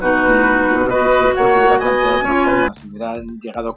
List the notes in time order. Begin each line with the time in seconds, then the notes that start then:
0.00 B2 D#4 F#4 B4
0.88 B3 F#4 B4 D#5
1.34 A#3 C#5 F#5
1.78 B3 D#5 G#5
2.21 C#4 F4 C#5
2.47 B4